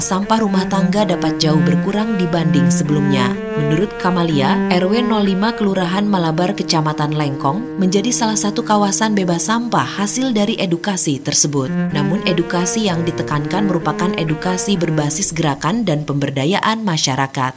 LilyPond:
\new Staff \with { instrumentName = "cello" } { \time 4/4 \tempo 4 = 126 ais8 a8 g8 f8 dis4 f4 | ais4 f4 g4 a4 | ais4 g4 gis4 ais4 | dis1~ |
dis1~ | dis1~ | dis8 f8 g8 gis8 ais4 ais,4 | dis4 gis4 ais4 dis4 | }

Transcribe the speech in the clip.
sampah rumah tangga dapat jauh berkurang dibanding sebelumnya. Menurut Kamalia, RW 05 Kelurahan Malabar Kecamatan Lengkong menjadi salah satu kawasan bebas sampah hasil dari edukasi tersebut. Namun edukasi yang ditekankan merupakan edukasi berbasis gerakan dan pemberdayaan masyarakat.